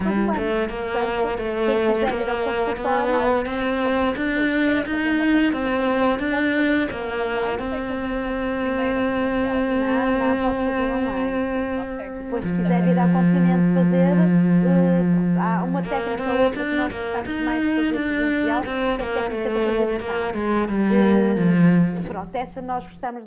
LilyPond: \new Staff \with { instrumentName = "cello" } { \time 4/4 \tempo 4 = 87 g8 a8 ais4 a4 ais4 | b4 c'4 d'4 dis'4 | c'4 d'4 ais4 c'4~ | c'1~ |
c'2 f2~ | f2. ais8 c'8 | d'8 ais8 dis'4 d'4 c'8 ais8 | a4 ais8 gis8 g4 f4 | }